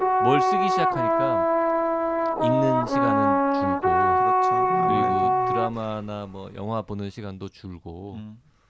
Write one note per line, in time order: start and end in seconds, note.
0.00 0.93 F#4
0.93 2.36 E4
2.38 2.86 D#4
2.87 3.82 C#4
3.82 5.72 F#4